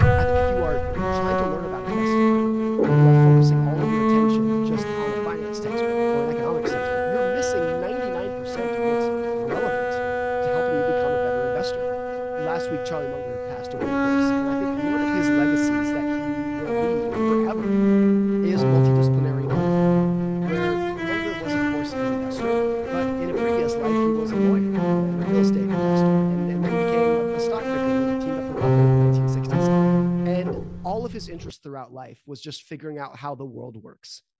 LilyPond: \new Staff \with { instrumentName = "double bass" } { \time 4/4 \tempo 4 = 63 b4 fis4 a4 d4 | a4 gis4 ais4 b4~ | b4 ais4 b2~ | b2~ b8 cis'4 d'8~ |
d'4. ais8 a8 g4 c8~ | c8 f4 f'8 e'8 d'8 c'8 ais8 | c'8 ais8 a8 g8 f8 g8 f4 | ais4 c'4 c4 f4 | }